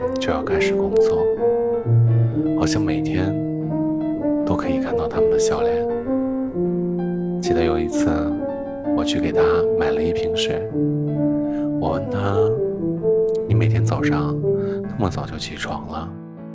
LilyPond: \new Staff \with { instrumentName = "tuba" } { \time 4/4 \tempo 4 = 129 c'4 g4 a4 ais4 | ais,4 dis2. | dis'4 d'4 c'8 ais8 a4 | ais4 c'4 f2 |
f'4 d'4 cis'4 d'4 | a2. d4 | d'4. cis'8 b8 a8 g8 e8 | a4 a,4 d4 g4 | }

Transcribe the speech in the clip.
就要开始工作，好像每天都可以看到他们的笑脸。记得有一次，我去给他买了一瓶水，我问他：“你每天早上那么早就起床了，